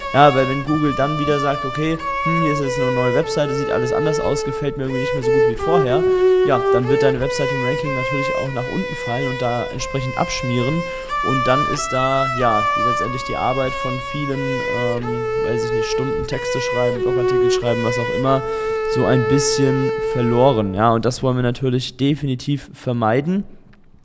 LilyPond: \new Staff \with { instrumentName = "viola" } { \time 4/4 \tempo 4 = 92 cis''4 d''2 cis''4 | b'4 a'2~ a'8 b'8 | a'8 g'8 fis'4 g'8 a'8 b'4 | c''4 b'2 c''4~ |
c''4 d''4 e''4 d''4 | cis''2 b'4 a'4~ | a'4 b'4 fis'4 b'4 | a'1 | }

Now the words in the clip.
Ja, weil wenn Google dann wieder sagt, okay, hm, hier ist jetzt eine neue Webseite, sieht alles anders aus, gefällt mir irgendwie nicht mehr so gut wie vorher, ja, dann wird deine Webseite im Ranking natürlich auch nach unten fallen und da entsprechend abschmieren. Und dann ist da ja die, letztendlich die Arbeit von vielen, ähm, weiß ich nicht, Stunden Texte schreiben, Blogartikel schreiben, was auch immer, so ein bisschen bisschen verloren. Ja, und das wollen wir natürlich definitiv vermeiden.